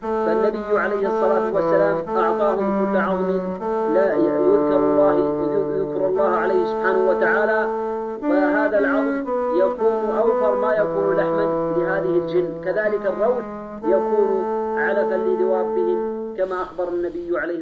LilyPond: \new Staff \with { instrumentName = "bassoon" } { \time 4/4 \tempo 4 = 117 a4 gis4 a4 e4 | a4 g4 fis4 a4 | d1 | a1 |
d'4 cis'4 b4 a4 | b4 e2.~ | e4 gis2 a4~ | a1 | }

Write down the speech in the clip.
فالنبي عليه الصلاة والسلام أعطاهم كل عظم لا يذكر الله يذكر الله عليه سبحانه وتعالى فهذا العظم يكون أوفر ما يكون لحما لهذه الجن. كذلك الروث يكون علفا لدوابهم كما أخبر النبي عليه